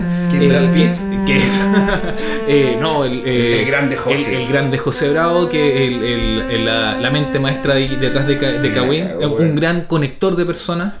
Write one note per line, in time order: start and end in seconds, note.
0.00 0.97 F3
0.97 1.95 G3
1.95 2.94 A3
2.95 4.91 A#3
4.93 5.91 B3
5.91 7.87 C4
7.87 8.85 D4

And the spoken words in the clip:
eh, ¿Quién, Brad Pitt? Que, que es. eh, no, el, eh, El- el grande José. El, el grande José Bravo, que el, el- el- la, la mente maestra de- detrás de, de Kawin, un gran conector de personas.